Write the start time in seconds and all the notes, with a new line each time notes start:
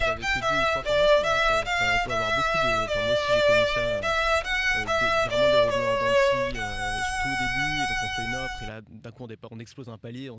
0.00 E5
0.21 G5
0.41 E5
0.85 D5
1.23 E5
1.65 F5
2.09 E5
2.87 D5
4.02 E5
4.44 F#5
4.87 E5
5.30 D5
5.69 C#5
6.54 F#5